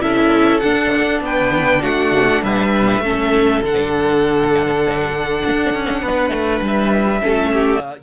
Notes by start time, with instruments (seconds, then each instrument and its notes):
0.00 cello C#4, viola E4, violin A4 E5
0.59 cello D4, viola D4, violin F#5
1.20 cello B3, violin B4 G5
1.81 cello A3, violin F#4 F#5
2.42 cello G3, violin B4 E5
2.99 cello A3, viola C#4, violin A4
3.63 cello D3, viola D4, violin F#5
5.45 cello D4
5.73 cello C#4
6.01 cello B3, violin B4
6.30 cello A3
6.61 cello G3, violin E5
7.21 cello A3, viola C#4, violin A4
7.53 violin G4